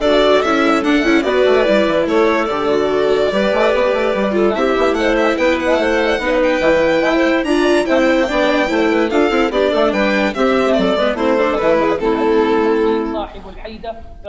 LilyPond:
<<
  \new Staff \with { instrumentName = "violin" } { \time 4/4 \tempo 4 = 145 d''4 e''4 fis''4 d''4~ | d''4 cis''4 d''2~ | d''2. e''4 | fis''8 e''8 g''8 fis''2 g''8~ |
g''2 ais''4 g''4~ | g''2 f''4 d''4 | g''4 e''4 d''4 c''4 | b'4 a'2. | }
  \new Staff \with { instrumentName = "clarinet" } { \time 4/4 a'2. b'4~ | b'4 a'2. | b'2~ b'8 a'8 g'4 | c''4 b'4 c''4 b'4~ |
b'4~ b'16 c''8. d''4 c''4 | d''4 c''8 b'8 a'4 g'8 a'8 | b'4 g'4 a'8 b'8 e'8 a'8~ | a'8 gis'8 e'2. | }
  \new Staff \with { instrumentName = "viola" } { \time 4/4 fis'4 e'4 d'8 e'8 fis'4 | e'2 g'8 fis'4. | g'2~ g'8 f'8 e'4~ | e'2. dis'4 |
e'2 f'4 e'4 | d'4 e'4 f'8 e'8 d'4~ | d'4 c'4. b8 c'8 d'8 | e'4 c'2. | }
  \new Staff \with { instrumentName = "bassoon" } { \time 4/4 d'4 cis'4 d'8 cis'8 b8 a8 | g8 e8 a4 d2 | g8 a8 b8 a8 g4 c'8 b8 | a4 b4 a4 b4 |
e4 e'4 d'4 c'4 | b4 a4 d'8 c'8 b8 a8 | g4 c'4 fis8 gis8 a4 | e4 a2. | }
>>